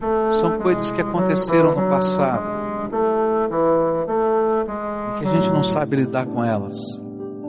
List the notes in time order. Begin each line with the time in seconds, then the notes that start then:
0.01 A3
0.58 G#3
1.15 F#3
1.46 E3
1.75 F#3
2.31 G#3
2.91 A3
3.50 E3
4.06 A3
4.66 G#3
5.23 F#3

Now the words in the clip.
são coisas que aconteceram no passado e que a gente não sabe lidar com elas.